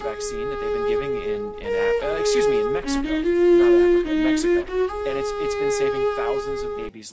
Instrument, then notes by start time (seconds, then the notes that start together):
viola
0.00 G#4
1.64 A#4
2.01 G#4
2.84 C#4
3.04 D#4
3.23 F4
4.04 D#4
4.42 F4
4.68 F#4
4.88 G#4